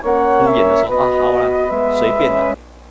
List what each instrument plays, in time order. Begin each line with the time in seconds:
0.00 bassoon A#3, horn C#4, saxophone C#5, flute F#5
0.46 flute E5
0.86 bassoon B3, horn F#4, saxophone B4, flute D#5
1.70 bassoon G#3, horn B3, flute E5
2.16 horn C#4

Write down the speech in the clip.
敷衍的说：“啊，好啦，随便啦，